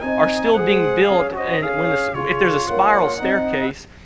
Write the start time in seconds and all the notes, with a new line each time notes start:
0.00 C4 D#4 D#5 G#5
0.53 G#3 G#4 C5 F#5
1.03 C#5 F5
1.10 C#4
1.32 F#4 C5 D#5
1.61 G#4 C#5 F5
2.13 C#3 F4 G#4 C#5
2.65 A#3 C#5 F#5
3.17 C4 D#4 D#5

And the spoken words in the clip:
are still being built. And when the, if there's a spiral staircase,